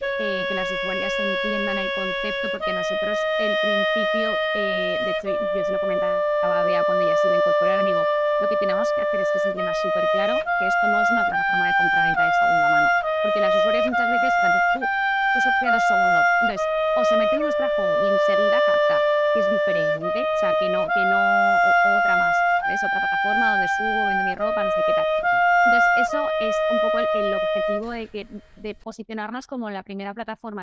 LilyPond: \new Staff \with { instrumentName = "clarinet" } { \time 4/4 \tempo 4 = 69 cis''2. dis''4~ | dis''2 d''2~ | d''2. dis''4 | f''4 g''4 f''4 dis''4 |
f''4 g''4 f''4 dis''4 | d''2. dis''4 | f''2 g''2 | dis''4 f''4 dis''2 | }